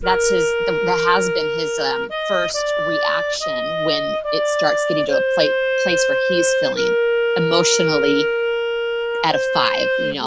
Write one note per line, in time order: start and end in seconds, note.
0.02 2.09 A#4
2.09 2.51 D#5
2.53 3.38 D5
3.39 4.23 D#5
4.23 5.07 D5
5.07 6.75 C5
6.75 9.28 A#4
9.29 10.13 C5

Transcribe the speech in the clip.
that's his that has been his um, first reaction when it starts getting to a place place where he's feeling emotionally at a 5 you know,